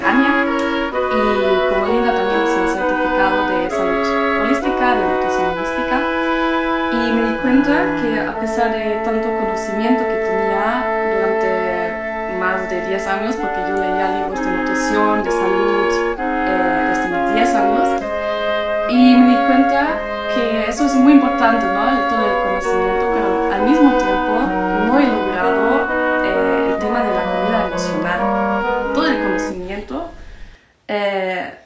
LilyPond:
<<
  \new Staff \with { instrumentName = "flute" } { \time 4/4 \tempo 4 = 65 cis''4 dis''8 e''8 fis''2 | e''4 fis''4 gis''2~ | gis''4 e''2.~ | e''2~ e''8 fis''4 gis''8~ |
gis''4. fis''4 f''4 dis''8~ | dis''8 f''4 dis''4 f''4.~ | f''8 fis''2. e''8 | dis''2 cis''4 b'4 | }
  \new Staff \with { instrumentName = "oboe" } { \time 4/4 gis'8 ais'8 b'4 cis''4 b'4 | cis''4 b'2.~ | b'4 a'2.~ | a'2.~ a'8 gis'8~ |
gis'8 cis''4 gis'4. ais'8 c''8~ | c''8 cis''4 c''4 cis''4.~ | cis''4. b'4 ais'8 b'8 fis'8~ | fis'4 b'4. ais'4 gis'8 | }
  \new Staff \with { instrumentName = "clarinet" } { \time 4/4 e'4 fis'4. e'8 dis'4 | gis'4 fis'4 e'2 | d'4 cis'2.~ | cis'2~ cis'8 d'4 dis'8~ |
dis'8 f'4 dis'4 f'8 fis'8 gis'8~ | gis'1~ | gis'8 fis'8 e'8 dis'2 cis'8 | dis'8 cis'8 b8 ais8 gis8 ais8 b16 cis'16 dis'8 | }
  \new Staff \with { instrumentName = "bassoon" } { \time 4/4 cis'4 b4 ais4 b4 | cis'4 dis'4 e'2 | e4 a2.~ | a2~ a8 d'4 c'8~ |
c'8 ais4 c'4 cis'4 gis8~ | gis8 cis'4 gis4 cis'4. | b8 ais4 b4 fis8 gis8 ais8 | b8 ais8 gis8 fis8 f8 g8 gis4 | }
>>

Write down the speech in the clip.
Anya y como Linda también hice el certificado de salud holística, de nutrición holística. Y me di cuenta que a pesar de tanto conocimiento que tenía durante más de 10 años, porque yo leía libros de nutrición, de salud, eh, desde mis 10 años, y me di cuenta que eso es muy importante, ¿no? todo el conocimiento, pero al mismo tiempo no he logrado eh, el tema de la comida emocional. Todo el conocimiento eh,